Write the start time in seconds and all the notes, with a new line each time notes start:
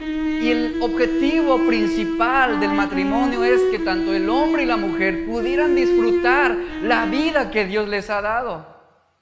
0.00 D#4
0.72 E4
2.46 D4
2.91 C#4
3.32 F#4
3.77 E4
5.38 F4
6.68 D#4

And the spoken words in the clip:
y el objetivo principal del matrimonio es que tanto el hombre y la mujer pudieran disfrutar la vida que Dios les ha dado.